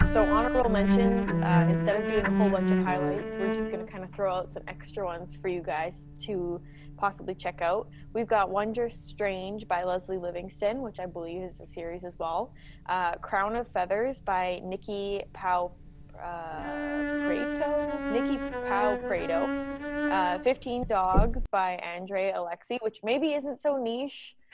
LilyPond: \new Staff \with { instrumentName = "cello" } { \time 4/4 \tempo 4 = 94 d'4 g4 e4 a8 g8 | fis8 d8 a4 d2~ | d1~ | d1~ |
d1~ | d1~ | d2 d'2 | cis'4 b4 cis'4 d'4 | }